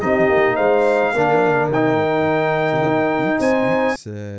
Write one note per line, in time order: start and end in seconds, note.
0.00 0.29 C4
0.00 1.14 D#4
0.00 0.55 G4
0.00 0.55 D#5
0.29 0.57 A#3
0.55 1.13 G#3
0.55 1.12 C5
0.55 1.69 F5
1.13 1.68 A#3
1.13 1.71 D4
1.13 3.39 A#4
1.68 2.81 D#3
1.68 3.96 D#4
1.68 3.41 G5
2.82 3.38 D#4
3.39 3.96 C4
3.39 3.96 C5
3.39 3.96 G#5